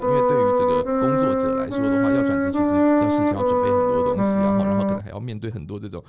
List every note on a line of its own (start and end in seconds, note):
0.00 0.83 B3
0.84 1.67 C4
1.69 2.52 C#4
2.52 3.36 D4
3.36 4.15 B3
4.15 4.98 G3